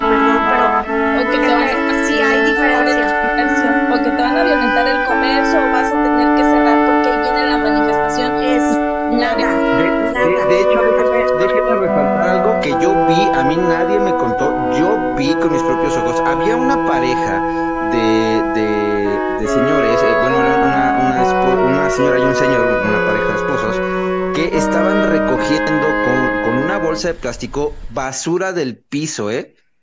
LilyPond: <<
  \new Staff \with { instrumentName = "flute" } { \time 4/4 \tempo 4 = 71 a'4 e''2 fis''4~ | fis''4 g''2 fis''4~ | fis''2. e''4 | d''4 dis''4 e''4 g''4 |
fis''2 gis''2~ | gis''2. e''4 | fis''4. e''8 dis''4 cis''4~ | cis''4 dis''4 c''2 | }
  \new Staff \with { instrumentName = "oboe" } { \time 4/4 e'4 a'2.~ | a'4 b'4 a'2~ | a'2. ais'4 | b'1~ |
b'1~ | b'2. cis''4~ | cis''4 b'8 ais'8 b'2~ | b'4 ais'4 gis'2 | }
  \new Staff \with { instrumentName = "clarinet" } { \time 4/4 cis'8 b8 cis'8 d'8 e'8 cis'8 d'4~ | d'2 e'4 d'4~ | d'2. e'4 | fis'2 b4 e'4~ |
e'4 dis'4 e'2~ | e'2~ e'8 fis'8 gis'4 | cis'4 fis'2 gis'4 | fis'4 dis'2. | }
  \new Staff \with { instrumentName = "bassoon" } { \time 4/4 a8 gis8 a8 b8 cis'8 a8 d'4 | cis'4 b4 cis'4 d'4~ | d'4 d4 d'4 cis'4 | b2 g8 fis8 e4 |
b4 b,4 e2~ | e4 e'4. dis'8 cis'8 b8 | ais8 gis8 fis4 b4 f4 | fis4 g4 gis2 | }
>>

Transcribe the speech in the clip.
Perdón, pero o que te van a sí hay diferencia. comercio, o que te van a violentar el comercio o vas a tener que cerrar porque ahí viene la manifestación. Es nada de, nada, de, hecho déjeme, déjeme resaltar algo que yo vi a mí nadie me contó. Yo vi con mis propios ojos había una pareja de, de, de señores eh, bueno era una, una, una señora y un señor una pareja de esposos que estaban recogiendo con, con una bolsa de plástico basura del piso, ¿eh?